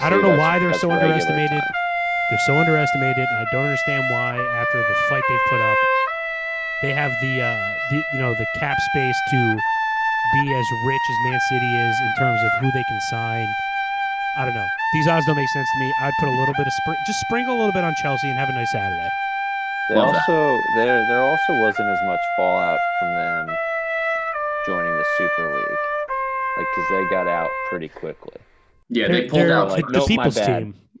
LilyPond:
\new Staff \with { instrumentName = "trumpet" } { \time 4/4 \tempo 4 = 69 c''4 g''4 f''2 | e''4 d''4 c''4 e''4~ | e''2 g''4 a''4 | ais''4 g''4 f''8 g''4.~ |
g''4 a''2 g''4~ | g''2. a''4 | g''4 f''2 e''4 | d''2 c''2 | }